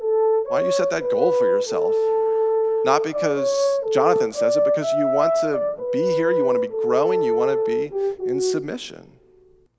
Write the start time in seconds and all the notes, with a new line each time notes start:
0.00 A4
0.45 C#5
0.98 B4
1.66 A4
3.12 D5
3.34 C#5
3.82 A4
4.33 D5
4.81 E5
5.52 D5
5.78 B4
6.69 A4
7.91 G4
8.18 F#4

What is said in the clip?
Why don't you set that goal for yourself? Not because Jonathan says it, because you want to be here, you want to be growing, you want to be in submission.